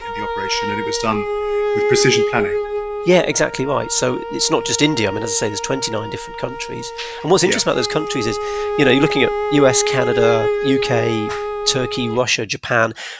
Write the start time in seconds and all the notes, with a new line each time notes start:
0.00 A#4
1.09 G#4
3.29 A#4
7.72 G#4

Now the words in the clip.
in the operation, and it was done with precision planning. Yeah, exactly right. So it's not just India. I mean, as I say, there's 29 different countries. And what's interesting yeah. about those countries is, you know, you're looking at US, Canada, UK, Turkey, Russia, Japan.